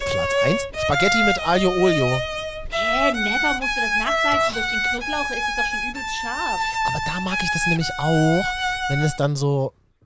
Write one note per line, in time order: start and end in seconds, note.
0.00 0.70 C#5
0.73 0.92 D#5
0.92 1.37 F5
1.37 2.65 D#5
2.71 3.14 E5
3.14 3.60 F#5
3.61 4.05 G#5
4.05 4.52 E5
4.53 4.99 F#5
5.01 5.94 G#5
5.94 7.30 A5
7.30 7.77 G#5
7.80 9.18 F#5